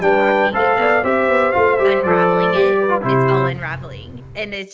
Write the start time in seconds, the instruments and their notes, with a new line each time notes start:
0.00 tuba G3, trombone D4, horn B4, trumpet G5
0.52 tuba A3, trombone A4, horn C5, trumpet F5
0.77 tuba B3, horn D5
1.03 tuba C4, trombone G4, horn C5, trumpet E5
1.28 tuba B3
1.52 tuba A3, trombone F4, trumpet F5
1.77 tuba G3, trombone G4, trumpet E5
2.03 tuba F3, trombone A4, trumpet D5
2.54 tuba G3, trombone G4
2.80 horn B4
2.88 trombone F4
3.01 tuba C3, trombone E4, horn G4, trumpet C5